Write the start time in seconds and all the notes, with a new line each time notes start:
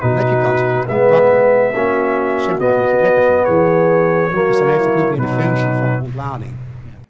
0.00 B2 D#4 F#4 B4
0.87 G#3 B3 B4 E5
1.74 A#3 C#4 F#4
2.59 B3 D#5
3.44 E3 G#4 C#5
4.31 F#3 A#3 F#4
4.75 E4
5.16 B2 F#3 D#4 B4